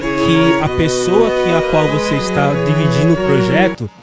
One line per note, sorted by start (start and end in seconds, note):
0.00 0.62 C#3
0.00 0.64 E4
0.00 0.33 G#4
0.00 0.63 C#5
0.33 0.64 A#4
0.64 1.26 B2
0.64 1.88 F#4
0.64 3.14 B4
0.64 2.52 D#5
1.26 1.57 B3
1.57 1.86 A#3
1.86 2.17 G#3
1.86 3.12 G#4
2.19 2.50 F#3
2.52 3.14 E3
2.52 3.75 C#5
3.14 3.75 F#3
3.14 3.46 F#4
3.14 3.75 A#4
3.47 3.75 E4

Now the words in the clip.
que a pessoa que a qual você está dividindo o projeto,